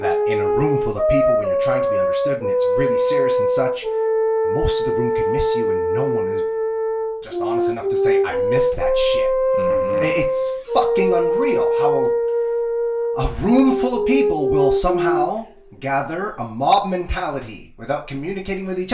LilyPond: \new Staff \with { instrumentName = "horn" } { \time 4/4 \tempo 4 = 125 gis'2 dis''4 cis''4~ | cis''4 b'2. | a'1~ | a'2.~ a'16 f'8.~ |
f'16 g'4 b'4 c''4.~ c''16~ | c''2~ c''16 ais'4.~ ais'16~ | ais'1 | gis'8 g'8 gis'4 g'4 f'4 | }